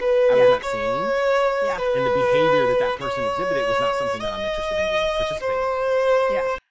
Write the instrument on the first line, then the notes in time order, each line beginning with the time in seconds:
violin
0.00 B4
0.62 C#5
1.77 B4
3.01 C#5
4.19 D#5
5.40 C5